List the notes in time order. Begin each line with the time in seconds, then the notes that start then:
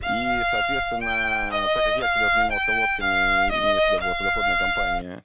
0.02 F5
1.00 G5
1.50 D#5
2.01 F5
2.50 G5
3.00 F5
3.49 D#5
4.00 F5